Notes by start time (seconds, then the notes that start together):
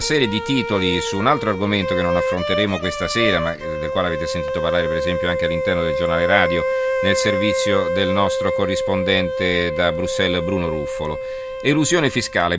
0.00 A#4
1.79 C5
2.37 D5
2.67 D#5
2.81 D5
3.59 C5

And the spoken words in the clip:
serie di titoli su un altro argomento che non affronteremo questa sera, ma del quale avete sentito parlare per esempio anche all'interno del giornale radio nel servizio del nostro corrispondente da Bruxelles Bruno Ruffolo. Elusione fiscale,